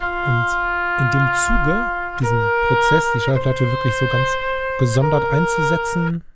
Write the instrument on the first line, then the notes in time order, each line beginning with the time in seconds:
oboe
0.00 F4
2.22 A#4
3.34 C5
5.00 A#4